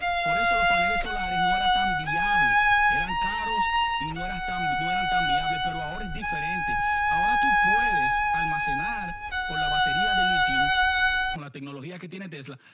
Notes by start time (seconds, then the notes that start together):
0.00 F5
1.05 F#5
2.05 G#5
3.08 A#5
4.15 F#5
6.21 G#5
9.31 F#5